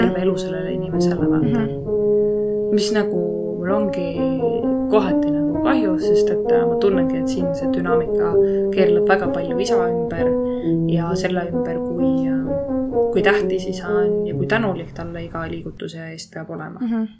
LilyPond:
\new Staff \with { instrumentName = "tuba" } { \time 4/4 \tempo 4 = 130 fis2 f8 dis8 cis4 | gis1 | cis'4 c'8 ais8 c'4 d'4 | dis'4 gis4 ais4 c'4 |
cis'8 c'8 ais8 gis8 g4 gis4 | cis'8 b8 ais4 b4 e4 | fis4 b4 c'4 cis'8 c'8 | ais8 gis8 fis4 gis4 cis4 | }